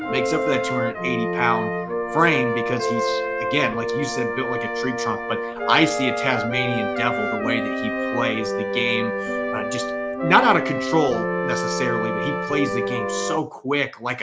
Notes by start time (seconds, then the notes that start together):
0.00 C4 C5 F5
0.06 A3
0.94 F3 F4 A4 D#5
1.86 A#3 A#4 D5
2.76 A3 C5
3.70 A#3 A#4 D5
5.56 G#4 D5 F5
6.46 B3 G4 G5
6.95 F5
7.40 C4 D#5
7.89 C5
8.33 G3 B4 D5
9.25 B3 D5
10.16 C4 C5 E5
11.09 F3 A4 D5
12.48 G3 G4 B4
12.94 F4